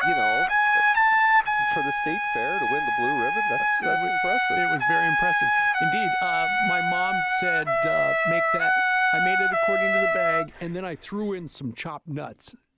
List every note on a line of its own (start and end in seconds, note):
0.00 0.48 F#5
0.48 0.94 G#5
0.94 1.42 A5
1.45 3.82 G#5
3.82 4.77 F#5
4.80 5.74 G#5
5.74 7.64 F#5
7.65 8.59 E5
8.59 9.52 F#5
9.52 10.47 E5